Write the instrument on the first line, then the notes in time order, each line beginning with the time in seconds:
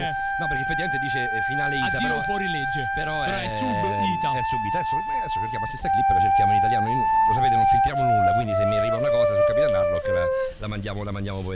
flute
0.00 G5
3.42 A5
5.81 G5
6.84 A5
7.37 G5
7.90 F5
8.44 E5
8.96 D5
10.01 C5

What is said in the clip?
vabbè. No, perché effettivamente dice eh, finale Ita. Addio però, fuori legge. però, Però è sub Ita. È sub Ita. Adesso, ma adesso cerchiamo la stessa clip, la cerchiamo in italiano. Io- lo sapete, non filtriamo nulla. Quindi se mi arriva una cosa su Capitan Harlock la, la mandiamo, la mandiamo poi